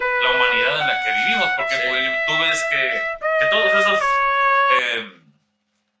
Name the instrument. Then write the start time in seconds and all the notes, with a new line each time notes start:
trumpet
0.00 B4
0.79 F#5
1.58 E5
3.21 D#5
4.00 C#5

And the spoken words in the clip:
la humanidad en la que vivimos, porque Sí. pues, tú ves que, que todos esos... eh,